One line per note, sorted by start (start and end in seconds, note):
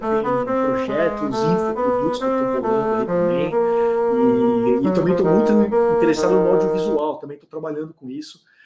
0.01 0.23 A3
0.23 0.45 B3
0.46 0.87 C4
0.87 1.30 G#3
1.30 1.74 A3
1.74 2.18 B3
2.20 2.62 C4
2.62 3.05 A3
3.07 3.50 F3
3.50 4.82 A#3
4.83 5.05 F#3
5.06 5.22 F3
5.22 5.66 D#3
5.70 6.14 A#3
6.14 6.99 D#3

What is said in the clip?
Tem projetos, infoprodutos que eu estou bolando aí também. E, e também estou muito interessado no audiovisual, também estou trabalhando com isso.